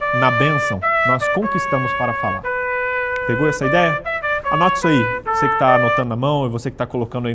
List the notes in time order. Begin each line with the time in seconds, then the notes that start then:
0.00 D5
0.81 E5
1.20 D5
1.42 C#5
2.43 B4
3.61 D5
4.05 E5
4.22 D5
4.44 C#5
4.82 B4
5.26 A4
5.66 D5